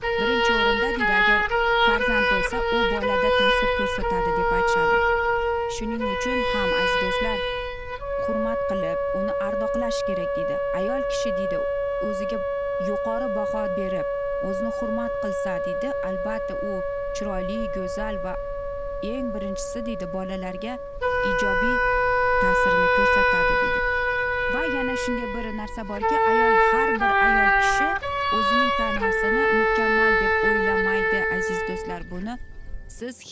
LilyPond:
\new Staff \with { instrumentName = "oboe" } { \time 4/4 \tempo 4 = 60 ais'4 gis'8 ais'8 b'8 ais'8 b'4 | ais'2 b'2 | cis''1~ | cis''1~ |
cis''1~ | cis''4 b'2.~ | b'2 a'4 g'4 | cis''4 a'2. | }